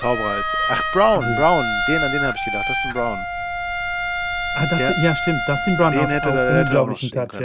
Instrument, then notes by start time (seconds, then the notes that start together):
oboe
0.00 D#5
1.20 F5
2.35 G5
2.95 F5